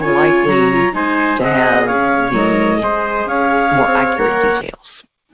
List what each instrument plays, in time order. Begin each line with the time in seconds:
0.00 bassoon C#3, viola F4, trumpet C#5, clarinet G#5
0.46 bassoon F#3, viola F#4, clarinet A#5
0.72 viola F4
0.92 bassoon G#3, viola D#4, trumpet C5, clarinet G#5
1.38 bassoon C4, viola G#4, trumpet D#5, clarinet F#5
1.85 bassoon C#4, trumpet C#5, clarinet F5
2.32 bassoon F#3, viola A#4, clarinet D#5
2.78 bassoon G#3, viola G#4, trumpet C5
3.25 bassoon C#4, trumpet C#5, clarinet F5
3.85 bassoon C4
4.16 bassoon A#3, viola A#4, clarinet F#5